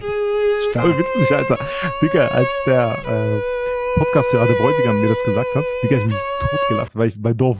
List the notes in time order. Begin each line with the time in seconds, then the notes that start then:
0.00 G#4
0.77 C5
1.55 C#5
3.03 B4
6.10 C#5